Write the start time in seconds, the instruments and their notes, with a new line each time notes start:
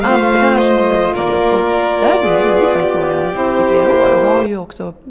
0.00 double bass A3, saxophone F4, violin C5 F5
0.58 violin D#5
1.14 double bass A#3, violin A#4 D5
2.22 double bass B3, violin G#4
2.80 violin G4
3.32 double bass C4, saxophone E4, violin C5
3.90 double bass A#3